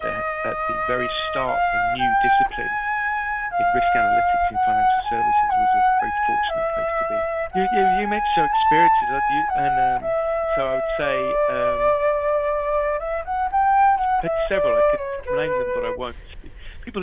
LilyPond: \new Staff \with { instrumentName = "flute" } { \time 4/4 \tempo 4 = 120 dis''2. f''4 | g''4 gis''2 f''4~ | f''4 fis''4 gis''4 fis''4 | gis''4 e''2 fis''4 |
gis''4 a''4 gis''4 fis''4 | e''2 d''2~ | d''2 e''8 fis''8 g''4 | fis''8 e''8 d''4 cis''8 b'4. | }